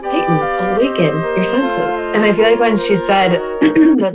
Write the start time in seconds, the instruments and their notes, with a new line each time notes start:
0.00 bassoon B3, clarinet G4, oboe D5, flute G5
0.41 flute F5
0.78 bassoon C4, oboe C5, flute D#5
1.21 bassoon A#3
1.58 bassoon A3, clarinet F4, flute F5
1.96 flute D#5
2.36 bassoon A#3, oboe A#4, flute C#5
2.77 flute C5
3.17 bassoon D#3, clarinet F#4, flute C#5
3.57 clarinet D#4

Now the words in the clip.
heighten, awaken your senses. And I feel like when she said that